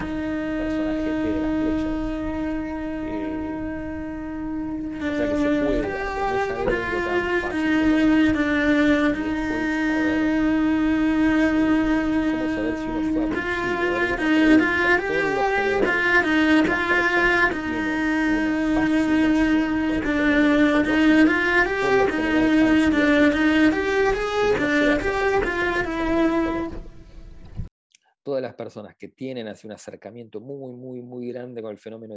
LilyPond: \new Staff \with { instrumentName = "cello" } { \time 4/4 \tempo 4 = 72 dis'1~ | dis'2 d'4 g'4 | f'4 dis'4 d'4 dis'4~ | dis'1 |
f'4 dis'8 f'8 g'4 f'8 dis'8 | f'4 dis'2. | d'4 dis'8 f'8 g'8 dis'4 d'8 | dis'8 g'8 gis'8 d'8 g'8 f'8 e'4 | }